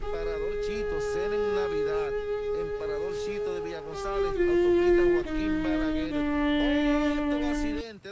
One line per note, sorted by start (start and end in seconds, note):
0.02 3.92 G#4
3.92 4.36 G4
4.36 5.23 F4
5.25 6.09 D#4
6.09 7.81 D4